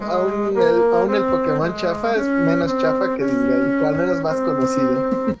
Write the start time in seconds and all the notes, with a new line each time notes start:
0.00 G#3
0.54 A#3
1.07 C4
1.61 G#3
2.15 C#4
2.65 C4
3.19 C#4
4.28 C4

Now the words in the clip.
Aún el, aún el Pokémon chafa es menos chafa que Disgaea, o al menos más conocido.